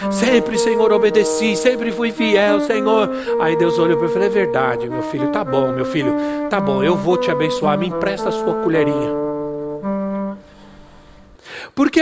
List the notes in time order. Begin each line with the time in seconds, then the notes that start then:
0.00 G3
0.27 D#3
0.52 A#3
1.06 D#3
2.16 D#4
2.46 D4
2.70 C4
3.25 A#3
4.88 D#4
5.16 D4
5.44 C4
5.98 D4
6.54 G3
7.07 B3
7.61 G3
7.88 E3
8.16 A3
8.71 D3
9.81 G3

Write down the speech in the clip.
sempre, Senhor, obedeci, sempre fui fiel, Senhor. Aí Deus olhou para ele e falou: É verdade, meu filho, tá bom, meu filho, tá bom, eu vou te abençoar, me empresta a sua colherinha. Porque